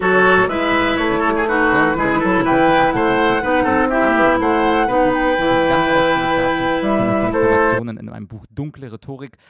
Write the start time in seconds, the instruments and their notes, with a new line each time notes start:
0.00 bassoon F#3, clarinet F#4, oboe A4, flute C#5
0.47 bassoon G#3, clarinet E4, oboe B4, flute E5
0.96 bassoon A3, flute C#5
1.19 oboe A4
1.35 oboe G#4
1.47 clarinet D#4, oboe F#4, flute B4
1.96 bassoon G#3, clarinet E4, oboe G#4
2.19 bassoon F#3, oboe A4
2.44 bassoon E3, oboe B4, flute G5
2.91 bassoon A3, oboe C5, flute F#5
3.42 bassoon B3, clarinet D#4, oboe B4
3.63 bassoon C4, oboe A4
3.89 clarinet E4, oboe G4, flute E5
4.15 bassoon B3
4.39 bassoon A3, oboe C5, flute F#5
4.87 bassoon B3, clarinet D#4, oboe B4
5.13 flute G5
5.37 bassoon E3, clarinet E4
6.81 bassoon G3, flute E5
7.32 bassoon A3, oboe A4, flute C5